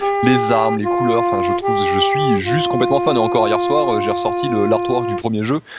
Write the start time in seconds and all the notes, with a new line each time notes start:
0.00 G4
0.80 F4
1.60 G4
2.40 F4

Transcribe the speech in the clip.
les armes, les couleurs. Enfin, je trouve, je suis juste complètement fan. Et encore hier soir, euh, j'ai ressorti l'artwork du premier jeu